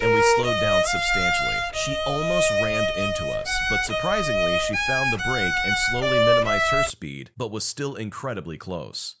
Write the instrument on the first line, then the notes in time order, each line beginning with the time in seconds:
violin
0.00 A#4
0.44 D#5
0.86 F5
1.72 D#5
3.45 F#5
3.89 D#5
4.72 G#5
5.18 F#5
6.01 D5
6.45 E5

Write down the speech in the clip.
and we slowed down substantially. She almost rammed into us, but surprisingly, she found the brake and slowly minimized her speed, but was still incredibly close.